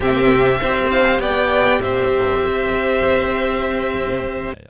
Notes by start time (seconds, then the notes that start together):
0.00 C3 C4 G4 E5
0.60 C4 G4 C5
0.90 F5
1.19 B3 D5 G5
1.81 C4 C5 E5